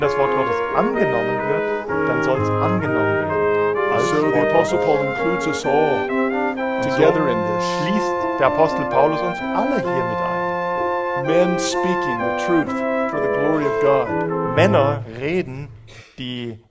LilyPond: <<
  \new Staff \with { instrumentName = "trumpet" } { \time 4/4 \tempo 4 = 128 cis''2 dis''4 b'4 | ais'4 gis'4 ais'4 c''4 | d''4 dis''4 f''2 | g''4 e''8 f''8 g''4 a''4~ |
a''2. g''4~ | g''4 a''2. | g''4 a''4 g''4 e''4 | d''4 c''4 b'8 a'4. | }
  \new Staff \with { instrumentName = "horn" } { \time 4/4 gis'4 ais'2~ ais'8 gis'8~ | gis'8 g'8 dis'4 g'4 gis'4~ | gis'4 ais'4 c''4 ais'8 gis'8 | g'2 c''2~ |
c''2 d''2 | c''1~ | c''2 d''4 c''4 | b'4 a'4 gis'4 e'4 | }
  \new Staff \with { instrumentName = "trombone" } { \time 4/4 f'2 dis'2 | cis'4 c'4 dis'2 | f'4 dis'4. cis'16 c'16 cis'4 | d'4 c'8 d'8 e'4 f'4~ |
f'1 | e'4 f'2. | g'4 f'2 e'4~ | e'2 d'8 c'4. | }
  \new Staff \with { instrumentName = "tuba" } { \time 4/4 cis'8 c'8 ais8 gis8 g4 gis4 | dis4 gis,4 dis4 gis4 | g8 f8 g4 gis4 ais4 | b4 c'2 f4~ |
f4 f'8 e'8 d'8 c'8 ais4 | c'4 f2 f'4 | e'4 f'4 b4 c'4 | gis4 a4 e4 a,4 | }
>>